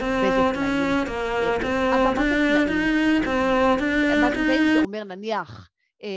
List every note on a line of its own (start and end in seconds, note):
0.00 0.54 C4
0.54 1.06 C#4
1.06 1.60 A#3
1.62 2.16 C4
2.16 2.68 D4
2.68 3.22 D#4
3.25 3.78 C4
3.78 4.32 D4
4.35 4.85 D#4